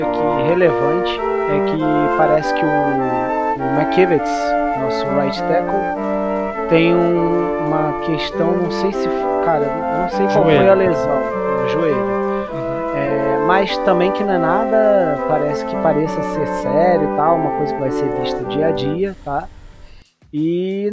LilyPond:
<<
  \new Staff \with { instrumentName = "flute" } { \time 4/4 \tempo 4 = 101 ais'4 d''4 e''4 f''4 | g''4 a''4 g''4 f''4 | e''4 f''8 g''8 e''2 | d''2. e''4~ |
e''8 f''8 g''8 f''8 e''4 d''4~ | d''4 e''4 c''4 d''4 | e''2. d''8 c''8 | b'4 a'2 g'4 | }
  \new Staff \with { instrumentName = "flute" } { \time 4/4 f'4 ais'2 c''4 | g'4. a'8 ais'8 a'4.~ | a'2 ais'4 a'4~ | a'2 b'8 a'8 g'4 |
a'4 b'4 c''2~ | c''4 b'4 a'4 g'4~ | g'2 a'2~ | a'8 g'4. fis'4 d'4 | }
  \new Staff \with { instrumentName = "horn" } { \time 4/4 d'4 f'4 g'4 f'4 | d'4 dis'4 e'4 d'4 | cis'4 d'2 cis'4 | f'2 g'8 f'8 e'8 d'8 |
c'4 d'4 c'4 a'4 | g'4 e'2 d'4 | c'2. d'4~ | d'4 e'8 a8 d'8 c'8 b4 | }
  \new Staff \with { instrumentName = "bassoon" } { \time 4/4 ais,4 ais4 a8 g8 a4 | b4 c'4 cis'4 d'4 | a8 g8 f4 g4 a4 | d2 g4 c'8 b8 |
a4 g4 a4 fis4 | g4 gis4 a4 b4 | c'4. b8 a8 g8 fis4 | g4 c4 d4 g,4 | }
>>